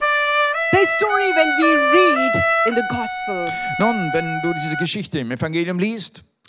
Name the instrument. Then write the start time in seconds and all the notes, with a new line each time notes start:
trumpet
0.00 D5
0.54 E5
1.08 F#5
1.61 D5
2.15 E5
2.71 F#5